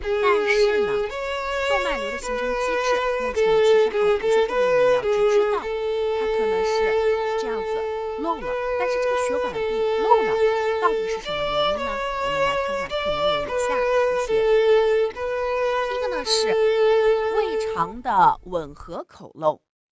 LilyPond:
\new Staff \with { instrumentName = "violin" } { \time 4/4 \tempo 4 = 107 gis'2 cis''2 | b'2 a'4 gis'8 a'8 | b'4 gis'4 a'2~ | a'2. b'4~ |
b'4 a'2. | d''4 cis''2 d''4 | b'4. a'4. b'4~ | b'4 a'2. | }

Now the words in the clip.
但是呢，动脉瘤的形成机制目前其实还不是特别明了，只知道它可能是这样子漏了，但是这个血管壁漏了，到底是什么原因呢？我们来看看，可能有以下一些。一个呢是胃肠的吻合口漏，